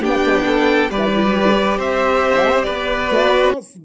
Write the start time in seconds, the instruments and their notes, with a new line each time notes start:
0.00 cello B3, viola D4, violin G4 G5
0.46 violin A4
0.89 cello G3, viola G4, violin B4 D5
1.77 cello C4, violin C5 E5
2.62 cello B3, violin B4 D5
3.11 viola F#4